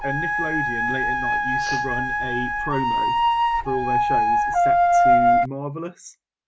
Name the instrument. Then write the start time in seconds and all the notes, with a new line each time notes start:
flute
0.00 G#5
2.70 A#5
3.64 G#5
4.54 F5